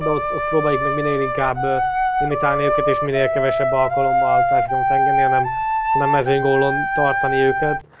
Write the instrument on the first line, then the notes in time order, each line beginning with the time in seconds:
flute
0.00 D5
1.53 F#5
2.30 D5
3.12 E5
3.89 F5
4.67 G5
5.43 A5
6.24 G5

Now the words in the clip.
de ott, ott próbáljuk meg minél inkább limitálni őket, és minél kevesebb alkalommal társadalom engedni, hanem, hanem mezőnygólon tartani őket.